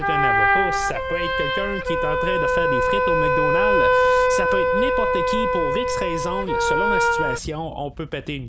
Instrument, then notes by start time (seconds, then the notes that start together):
oboe
0.00 G4
0.94 C5
1.85 B4
6.47 A#4